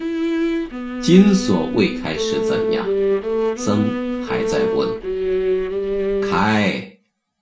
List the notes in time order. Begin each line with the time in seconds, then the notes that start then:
0.00 E4
0.71 B3
2.15 A3
2.84 G3
3.22 A3
3.56 B3
4.27 A3
5.03 F#3
5.70 G3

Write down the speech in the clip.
金锁未开是怎样？”僧还在问：“开。”